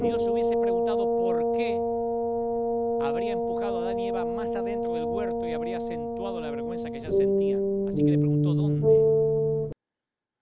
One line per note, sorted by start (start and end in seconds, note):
0.00 7.06 A#3
7.09 7.93 G3
7.93 8.82 D3
8.82 9.70 A3